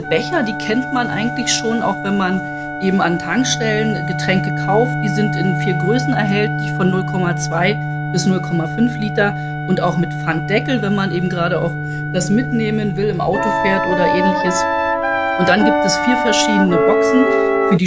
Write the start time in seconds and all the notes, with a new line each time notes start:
0.00 D3 D4 A4 F#5
13.32 C#4 E4 A5
13.88 D4
14.45 E4
15.01 G5
15.56 D4 F#5
16.67 A3 C#4 E5
17.22 G4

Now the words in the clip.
Becher, die kennt man eigentlich schon, auch wenn man eben an Tankstellen Getränke kauft. Die sind in vier Größen erhältlich von 0,2 bis 0,5 Liter und auch mit Pfanddeckel, wenn man eben gerade auch das mitnehmen will, im Auto fährt oder ähnliches. Und dann gibt es vier verschiedene Boxen für die